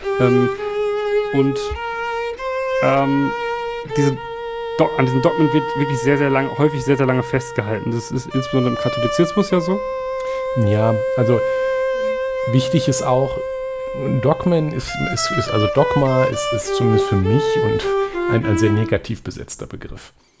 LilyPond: \new Staff \with { instrumentName = "violin" } { \time 4/4 \tempo 4 = 101 g'4 gis'2 ais'4 | c''4 ais'4. a'8 ais'4~ | ais'1~ | ais'2 d''2 |
c''1~ | c''1~ | c''4 f''8 e''8 d''8 b'8 c''8 d''8 | g'4 a'4 g'8 f'8 e'4 | }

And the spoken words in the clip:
Ähm, und ähm, diese an diesen Dogmen wird wirklich sehr, sehr lange, häufig sehr, sehr lange festgehalten. Das ist insbesondere im Katholizismus ja so. Ja, also wichtig ist auch, Dogmen ist, ist, ist also Dogma ist, ist zumindest für mich und ein, ein sehr negativ besetzter Begriff.